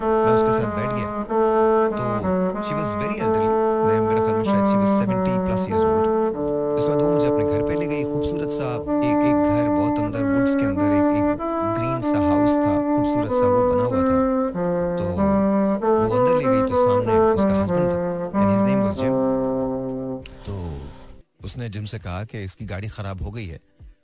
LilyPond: \new Staff \with { instrumentName = "bassoon" } { \time 4/4 \tempo 4 = 95 a4 gis4 a4 gis8 fis8 | gis4 a2 g4 | fis4 a4 d2~ | d2 d'2 |
cis'4 d'4 e'4 d'4~ | d'4 b4 c'4 f4 | g4 a8 b8 c'8 b8 a8 g8 | f4 g4 c2 | }